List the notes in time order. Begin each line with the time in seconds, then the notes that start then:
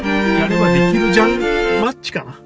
0.00 G3 D4 A#4 G5
0.24 E4
0.48 F3 F4 C5 A5
0.92 A#4 G5
0.98 A#3
1.16 C4
1.40 D4 A4 F5
1.63 C4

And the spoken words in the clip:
やればできるじゃんマッチかな。